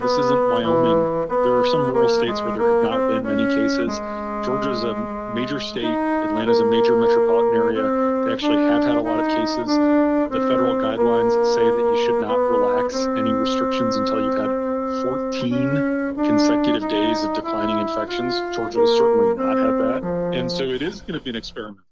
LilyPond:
\new Staff \with { instrumentName = "bassoon" } { \time 4/4 \tempo 4 = 93 b4 e4 b4 ais8 gis8 | ais8 c'8 cis'4 gis2~ | gis4 dis'4 ais2 | c'4 d'4 dis'4 d'4 |
c'4 ais2 b4 | c'1 | cis'4 d'4 dis'4 e'4 | f'4 ais4 c'4 f4 | }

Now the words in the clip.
this isn't Wyoming. There are some rural states where there have not been many cases. Georgia is a major state. Atlanta is a major metropolitan area. They actually have had a lot of cases. The federal guidelines say that you should not relax any restrictions until you've had 14 consecutive days of declining infections. Georgia has certainly not had that. And so it is going to be an experiment.